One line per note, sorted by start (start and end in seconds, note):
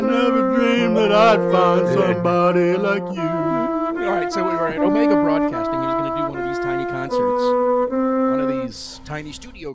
0.00 0.76 C4
0.76 3.13 F3
3.15 3.94 E4
3.94 4.31 F4
4.31 4.70 E4
4.75 5.51 D4
5.51 6.30 E4
6.33 7.08 F4
7.08 7.87 B3
7.88 8.67 C4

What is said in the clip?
never dreamed that i'd find somebody like you. All right so we were at omega broadcasting. He was going to do one of these tiny concerts one of these tiny studio